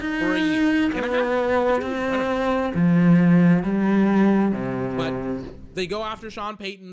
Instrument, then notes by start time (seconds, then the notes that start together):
cello
0.00 D#4
0.92 B3
1.81 C4
2.74 F3
3.63 G3
4.52 C3